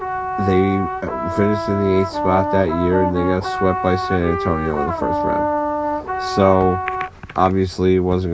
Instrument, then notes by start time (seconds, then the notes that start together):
trombone
0.00 F#4
1.09 E4
2.12 D4
2.67 E4
2.91 D4
3.13 C#4
3.43 F#4
4.21 G4
4.75 F#4
4.88 E4
4.99 D4
6.07 F#4